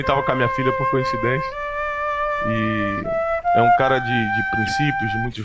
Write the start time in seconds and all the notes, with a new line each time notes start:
0.02 C5
1.51 D5
3.03 E5
3.43 F5
3.77 G5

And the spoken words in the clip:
estava com a minha filha por coincidência. E é um cara de, de princípios, de muitos